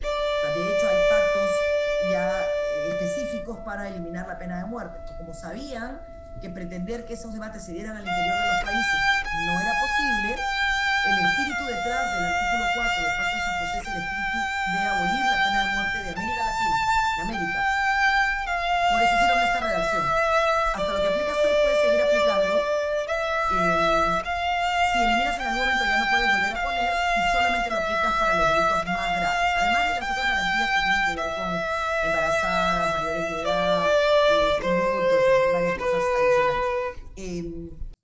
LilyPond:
\new Staff \with { instrumentName = "violin" } { \time 4/4 \tempo 4 = 52 d''2. e''4~ | e''2. f''8 g''8 | gis''4 g''4 f''2 | g''2 a''4 g''4 |
f''4 e''4 d''2 | e''4 f''4 g''4 f''4 | e''4 f''4 g''4 e''4~ | e''4 d''4 c''4 b'4 | }